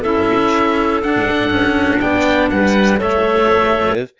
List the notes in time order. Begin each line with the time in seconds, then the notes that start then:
0.00 C#4 E4 A4 E5
1.02 D4 F#5
1.50 C#4
2.00 B3 D5 G5
2.49 G3 B4 F#5
2.97 A3 A4 C#5 E5